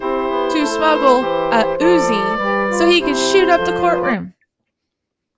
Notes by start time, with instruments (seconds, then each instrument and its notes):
0.00 bassoon C4, saxophone E4, horn G4, oboe C5
0.30 bassoon B3
0.59 bassoon A3, horn A4
0.87 horn B4
1.17 bassoon E3, saxophone G4, horn C5
1.78 bassoon F3, saxophone A4, oboe D5
2.35 bassoon G3, horn B4
2.42 saxophone G4
2.67 saxophone F4
2.95 bassoon C3, saxophone E4, horn G4, oboe C5
3.54 bassoon F3, saxophone F4, horn A4
3.83 horn B4
4.02 oboe D5